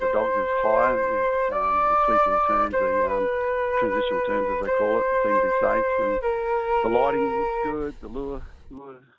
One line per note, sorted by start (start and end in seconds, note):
0.00 1.51 C5
1.51 2.68 D5
2.72 3.08 C5
3.08 4.64 B4
4.66 6.22 C5
6.22 7.77 A#4